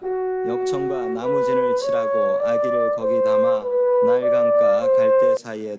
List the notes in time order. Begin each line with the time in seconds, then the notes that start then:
0.02 F#4
1.22 B4
1.81 C#5
2.39 D5
3.01 C5
3.61 B4
4.21 D5
4.81 C5